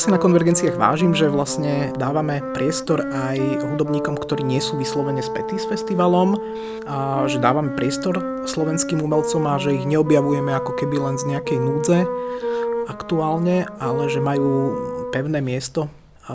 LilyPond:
\new Staff \with { instrumentName = "bassoon" } { \time 4/4 \tempo 4 = 126 e4 f4 g4 c4~ | c4 c'4 cis'4 d'4 | d4 a2.~ | a2. d'4 |
cis'4 c'4 cis'4 ais4 | fis4 b2. | ais4 b4 ais4 gis4~ | gis4 ais4 b2 | }